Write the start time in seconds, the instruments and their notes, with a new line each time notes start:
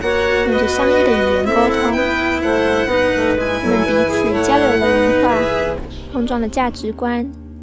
0.00 bassoon A#3, cello F#4, clarinet C#5, violin F#5
0.47 bassoon B3, clarinet B4, violin D#5
1.44 bassoon C4, cello E4, clarinet A4, violin E5
1.70 violin F#5
1.92 bassoon B3, clarinet B4, violin G5
2.42 bassoon A3, clarinet C5, violin F#5
2.86 bassoon B3, cello D#4, clarinet B4
3.16 bassoon A3
3.35 bassoon G#3, cello E4, violin G#5
3.63 bassoon F#3, clarinet A4
3.85 bassoon E3, clarinet B4
4.08 clarinet G#4
4.30 bassoon A3, clarinet C#5, violin F#5
4.78 bassoon B3, cello D#4, clarinet B4
5.28 bassoon E3, cello G#4, violin E5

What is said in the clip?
用着相异的语言沟通。他们彼此交流了文化，碰撞了价值观，